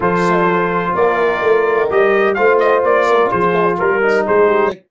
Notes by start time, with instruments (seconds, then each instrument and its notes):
0.00 tuba F3, trombone F4, horn A4, trumpet C5
0.95 tuba A#3, horn A#4, trumpet D5
1.42 tuba A3
1.90 tuba G3, trombone G4, trumpet D#5
2.34 tuba A3, trombone F4, horn C5, trumpet F5
2.59 trumpet D#5
2.83 tuba A#3, trumpet D5
3.06 horn A#4
3.30 tuba F3, horn G#4, trumpet C5
3.78 tuba G3, horn A#4, trumpet A#4
4.02 trombone D#4
4.26 tuba G#3, horn G#4, trumpet C5
4.47 horn G4